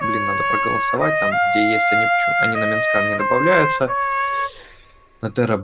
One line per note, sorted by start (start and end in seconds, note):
0.00 0.96 C#5
1.00 1.31 D#5
1.31 2.54 F5
2.54 3.18 D#5
3.18 3.82 C5
3.87 4.51 C#5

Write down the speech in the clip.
Блин, надо проголосовать там, где есть они, почему они на Mintscan не добавляются. На Terra